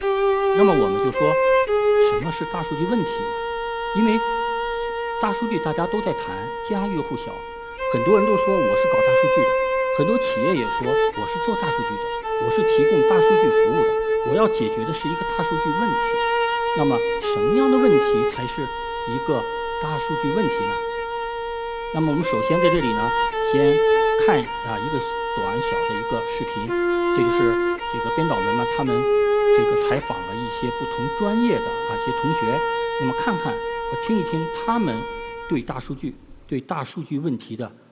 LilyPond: \new Staff \with { instrumentName = "violin" } { \time 4/4 \tempo 4 = 54 g'4 c''8 gis'8 ais'2~ | ais'2. c''4~ | c''4. ais'16 a'16 ais'4 a'4~ | a'4. ais'2 gis'8~ |
gis'8 ais'2.~ ais'8 | c''8 ais'8 a'4 ais'2 | f'4 ais'4 gis'4 ais'4~ | ais'1 | }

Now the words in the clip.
那么我们就说，什么是大数据问题呢？因为大数据大家都在谈，家喻户晓，很多人都说我是搞大数据的，很多企业也说我是做大数据的，我是提供大数据服务的，我要解决的是一个大数据问题。那么什么样的问题才是一个大数据问题呢？那么我们首先在这里呢，先看啊一个短小的一个视频，这就是这个编导们嘛，他们。这个采访了一些不同专业的啊一些同学，那么看看和听一听他们对大数据、对大数据问题的